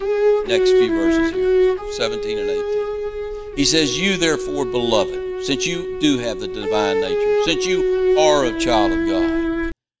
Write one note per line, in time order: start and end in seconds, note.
0.00 0.43 G#4
0.47 0.88 F#4
0.88 1.32 E4
1.32 1.76 F#4
1.77 3.53 G#4
3.53 6.61 F#4
6.61 7.04 A4
7.04 7.48 G#4
7.51 8.39 F#4
8.40 9.72 E4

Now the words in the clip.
next few verses here 17 and 18. He says, You therefore, beloved, since you do have the divine nature, since you are a child of God,